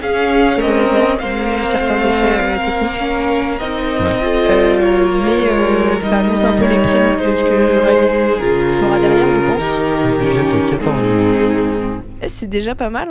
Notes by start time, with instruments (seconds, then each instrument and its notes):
0.00 viola C#4, cello C#4, violin G#4 F5
0.56 cello C4, violin A#4 D#5
1.19 cello A#3, viola C4, violin C5 F5
1.79 cello A3
2.40 cello A#3, violin A#4
2.98 viola C#4
3.58 cello C4, viola D#4, violin D#5
4.21 viola F4, violin A4
4.79 cello A#3, violin A#4 C#5
5.40 cello G#3
6.00 cello G3, viola D#4, violin D#5
6.60 violin C#5
7.18 cello G#3, violin G#4 C5
8.38 cello C#3, viola F4, violin A#4
9.56 cello D#3, viola D#4, violin G4
10.19 viola C#4
10.80 cello G#2, viola C4, violin D#4 G#4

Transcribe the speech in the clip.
très honnêtement, vu certains effets euh, techniques. Ouais. Euh, mais euh, ça annonce un peu les prémices de ce que Raimi fera derrière, je pense. Un budget de 14 millions. Et c'est déjà pas mal.